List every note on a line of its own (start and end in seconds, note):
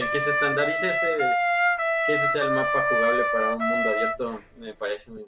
0.00 0.57 D5
0.57 1.17 E5
1.18 1.78 F5
1.78 2.38 E5
2.39 3.59 D5
3.59 4.19 E5